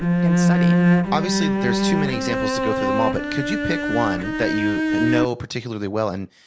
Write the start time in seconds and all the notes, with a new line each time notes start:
0.00 F3
1.04 G3
2.10 C4
3.15 D4
4.22 D#4